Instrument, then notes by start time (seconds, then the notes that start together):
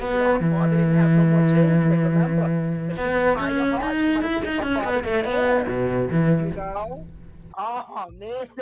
cello
0.00 B3
0.39 E3
2.97 B3
3.39 C#4
3.81 D#4
4.21 E4
4.44 D#4
4.62 C#4
4.84 B3
5.03 A3
5.24 B3
5.68 B2
6.10 E3